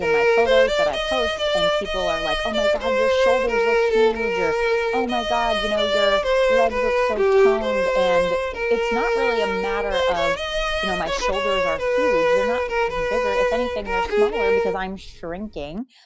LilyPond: \new Staff \with { instrumentName = "violin" } { \time 4/4 \tempo 4 = 130 ais'4 c''8 d''8 dis''4 d''4 | dis''4. d''8 c''4. ais'8~ | ais'8 a'8 ais'2 dis''4~ | dis''8 d''4 c''4 b'4 g'8~ |
g'8 c''2 ais'4.~ | ais'4. c''8 cis''8 dis''4. | cis''16 b'16 cis''4 b'2 ais'8 | b'2 ais'8 gis'8 ais'4 | }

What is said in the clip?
and my photos that I post, and people are like, oh my God, your shoulders look huge, or oh my God, you know, your legs look so toned. And it's not really a matter of, you know, my shoulders are huge. They're not any bigger. If anything, they're smaller because I'm shrinking.